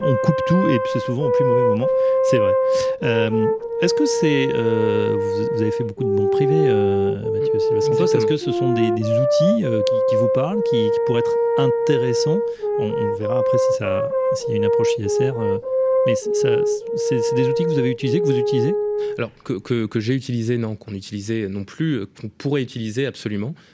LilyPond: \new Staff \with { instrumentName = "horn" } { \time 4/4 \tempo 4 = 100 c''2 b'4 c''4~ | c''4 ais'8 a'8 ais'2~ | ais'2 g'2 | a'2 f'4 d''4 |
c''4. ais'2~ ais'8~ | ais'4 gis'8 ais'8 c''4 cis''8 c''8 | ais'4 gis'8 ais'8 c''4 gis'4 | ais'2 gis'2 | }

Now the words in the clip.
on coupe tout et c'est souvent au plus mauvais moment, c'est vrai. Euh, est-ce que c'est. Euh, vous, avez fait beaucoup de banques privées, euh, Mathieu Silva Santos. Est-ce que ce sont des, outils qui, vous parlent, qui, pourraient être intéressants? On, verra après si s'il y a une approche ISR mais c'est des outils que vous avez utilisés, que vous utilisez? Alors, que, j'ai utilisé, non, qu'on utilisait non plus, qu'on pourrait utiliser absolument.